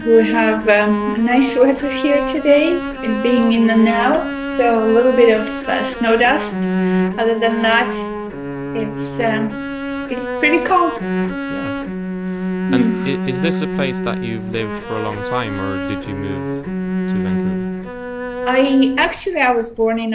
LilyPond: \new Staff \with { instrumentName = "cello" } { \time 4/4 \tempo 4 = 101 dis'4 gis4 ais4 c'4 | cis'4 c'4 gis4 cis'4 | c'4 cis'8 c'8 ais8 gis8 fis4 | gis2 cis2 |
cis'4 b4 ais8 fis8 cis'4 | fis1~ | fis8 gis8 ais8 b8 cis'4 cis4 | fis2 b2 | }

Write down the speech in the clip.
we have um, nice weather here today. Being in the now, so a little bit of uh, snow dust. Other than that, it's um, it's pretty calm. Yeah, and mm. is this a place that you've lived for a long time, or did you move to Vancouver? I actually I was born in